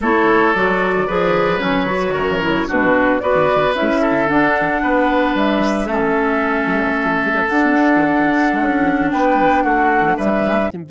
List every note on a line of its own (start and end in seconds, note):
0.01 0.54 A3
0.01 0.55 E4
0.01 1.07 A4
0.01 0.54 C#5
0.54 1.07 F#3
0.54 1.08 F#4
0.54 1.61 D5
1.07 1.59 F3
1.07 1.59 G#4
1.07 2.13 B4
1.59 2.13 F#3
1.59 1.85 C#4
1.59 2.69 C#5
1.85 2.39 F#4
2.13 2.68 F#2
2.13 2.67 A#4
2.40 2.67 E4
2.67 3.22 B2
2.67 3.21 D4
2.67 3.21 F#4
2.67 3.19 B4
3.19 3.74 B3
3.19 3.74 F#4
3.19 4.01 B4
3.19 3.73 D5
3.74 4.28 C#4
3.74 4.28 E4
3.74 4.28 E5
4.01 4.81 A4
4.28 5.87 D4
4.28 4.82 D4
4.28 5.35 F#5
4.82 5.34 B3
4.82 5.88 B4
5.34 5.88 G3
5.34 7.48 E5
5.87 7.49 A3
5.87 7.48 C#4
5.87 9.09 A4
7.48 8.56 D4
7.48 10.71 D4
7.48 9.09 F#5
8.61 9.12 C#4
9.10 9.64 B3
9.10 9.63 B4
9.10 9.62 G5
9.62 10.17 A3
9.62 10.16 F#4
9.62 10.16 F#5
10.16 10.71 G3
10.16 10.70 B4
10.16 10.71 E5